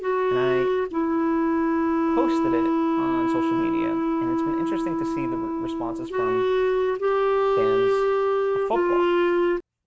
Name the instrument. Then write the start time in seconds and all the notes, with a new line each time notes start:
clarinet
0.00 F#4
0.90 E4
6.10 F#4
6.99 G4
8.72 F4